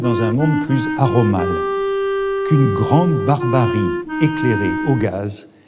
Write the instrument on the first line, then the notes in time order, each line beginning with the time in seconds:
clarinet
0.00 F4
0.35 D4
0.66 D#4
1.01 F4
1.35 G4
3.36 F4
4.05 D#4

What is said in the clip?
dans un monde plus aromal, qu'une grande barbarie éclairée au gaz